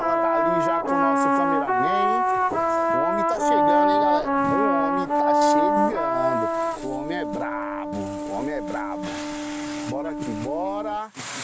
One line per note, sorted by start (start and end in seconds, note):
0.00 0.85 E4
0.85 1.67 C#4
1.67 2.51 F#4
2.53 3.37 E4
3.38 4.23 D4
4.23 5.07 C#4
5.07 5.92 D4
5.93 6.76 E4
6.76 10.97 D4